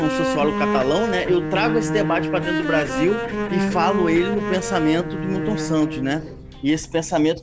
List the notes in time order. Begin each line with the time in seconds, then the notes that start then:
0.00 C4
0.39 G#3
0.82 A#3
1.28 D#3
2.43 D#4
2.63 D4
2.88 C4
3.08 A#3
3.30 G#3
3.50 G3
3.73 G#3
4.18 A#3
4.37 G#3
4.57 A#3
4.98 D#3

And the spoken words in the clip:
um sociólogo catalão, né, eu trago esse debate para dentro do Brasil e falo ele no pensamento do Milton Santos, né? E esse pensamento